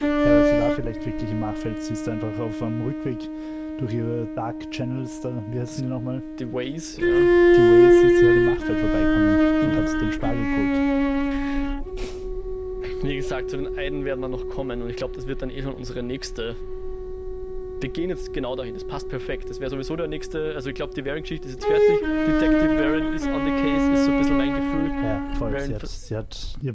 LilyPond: \new Staff \with { instrumentName = "viola" } { \time 4/4 \tempo 4 = 75 d'4 dis'2.~ | dis'1~ | dis'8. f'2 dis'4~ dis'16~ | dis'8. cis'2 fis'4~ fis'16~ |
fis'1~ | fis'1~ | fis'2. gis'8 dis'8~ | dis'4 cis'2. | }